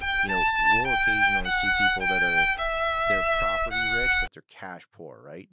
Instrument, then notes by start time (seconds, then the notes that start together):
violin
0.00 G5
0.28 A5
0.84 G5
1.44 F#5
1.99 G5
2.57 E5
3.70 F#5